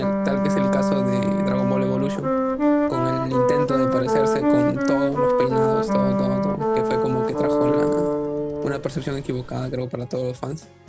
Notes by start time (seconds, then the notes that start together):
0.00 G3
2.21 C4
2.57 D4
2.91 E4
3.30 B3
3.67 C4
4.05 A3
4.39 D4
4.74 C#4
5.14 B3
5.48 A3
5.86 G3
6.58 A3
7.32 D3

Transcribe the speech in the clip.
tal que es el caso de Dragon Ball Evolution, con el intento de parecerse con todos los peinados, todo, todo, todo, que fue como que trajo la, una percepción equivocada, creo, para todos los fans.